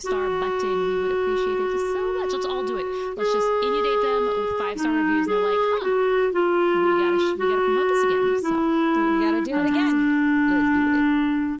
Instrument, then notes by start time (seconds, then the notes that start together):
clarinet
0.03 F#4
3.16 G#4
4.75 D#4
5.26 G#4
5.81 F#4
6.32 F4
7.37 F#4
8.41 E4
9.49 D4